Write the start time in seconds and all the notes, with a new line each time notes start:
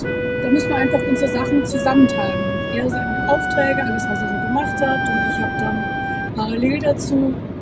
0.03 B4
1.71 C#5
2.90 F#5
4.59 G5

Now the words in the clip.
da müssen wir einfach unsere Sachen zusammentragen. Er seine Aufträge, alles, was er so gemacht hat und ich habe dann parallel dazu